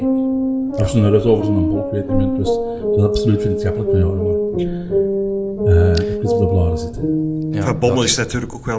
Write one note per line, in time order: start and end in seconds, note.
0.00 0.69 C4
0.69 1.39 C#4
1.39 1.73 D#4
1.73 2.08 C#4
2.08 2.43 C4
2.45 2.79 A#3
2.80 3.84 G#3
3.84 4.18 G3
4.18 4.53 G#3
4.53 4.88 F3
4.89 5.57 G3
5.57 6.24 G#3
6.24 6.94 A#3
6.99 7.68 D#3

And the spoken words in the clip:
ik. Als je nou eens over zo'n bolk weet, het was, het was absoluut vriendschappelijk van jou, jongen. Eh even op de blaren zitten. Ja, Van Bommel dat- is natuurlijk ook wel